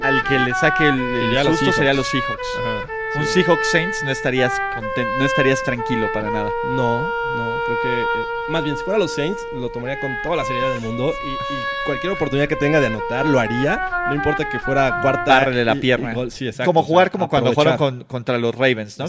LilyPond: \new Staff \with { instrumentName = "oboe" } { \time 4/4 \tempo 4 = 125 a'8 g'8 fis'4 b'4 a'4 | cis''4 b'4 a'2~ | a'4 g'4 c''2 | a'4 ais'2.~ |
ais'1~ | ais'8 gis'4 c''4 cis''4.~ | cis''2 c''4 ais'4 | gis'8 fis'8 f'8 g'8 gis'8 fis'8 f'4 | }